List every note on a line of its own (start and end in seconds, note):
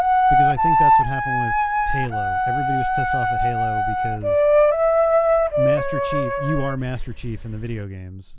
0.00 0.52 F#5
0.56 1.02 A5
1.02 2.07 G#5
2.10 4.19 F#5
4.22 4.71 D5
4.71 5.49 E5
5.50 5.76 D5
5.76 6.80 C#5